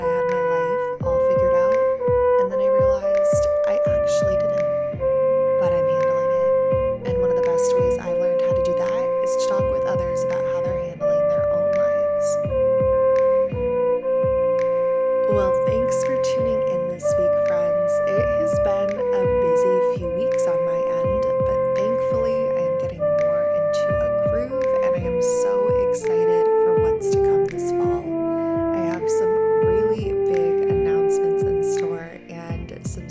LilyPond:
\new Staff \with { instrumentName = "horn" } { \time 4/4 \tempo 4 = 60 b'4 c''4 b'8 c''8 d''4~ | d''4 c''2 b'4 | c''2. d''4~ | d''8 c''4 b'8 c''2~ |
c''4 d''2 b'4 | c''2. d''4~ | d''8 c''8 b'4 a'4 g'8 f'8 | e'4 a'4 g'2 | }